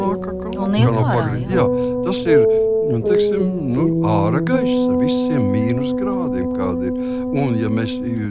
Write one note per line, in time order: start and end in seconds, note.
0.00 0.75 F#3
0.77 1.51 B2
1.51 2.25 B3
2.25 3.00 A3
3.02 3.37 G#3
3.37 3.74 F#3
3.76 4.50 E3
4.50 8.25 B3